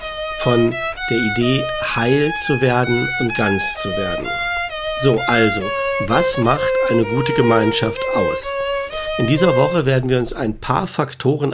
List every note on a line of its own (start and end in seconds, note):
0.00 0.70 D#5
0.71 0.94 E5
0.96 1.41 F#5
1.41 1.88 D#5
1.88 2.82 G#5
2.82 3.29 F#5
3.29 3.75 G#5
3.75 4.22 D#5
4.24 4.69 F5
4.69 5.16 D#5
5.16 5.60 F5
5.60 6.07 C#5
6.09 6.32 C5
6.32 6.44 C#5
6.44 6.56 D#5
6.56 7.01 C5
7.01 7.94 A#4
7.94 8.41 C5
8.42 8.89 C#5
8.89 9.36 D#5
9.36 9.82 C5